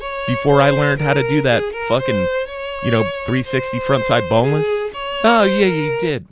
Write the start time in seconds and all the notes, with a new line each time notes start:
0.00 C#5
0.47 C5
0.96 A#4
1.49 G#4
1.72 A#4
1.98 C5
2.46 C#5
3.44 C5
4.41 G#4
4.93 C#5
5.38 C5
5.62 A#4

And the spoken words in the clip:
before I learned how to do that fucking, you know, 360 frontside boneless? Oh yeah, you did.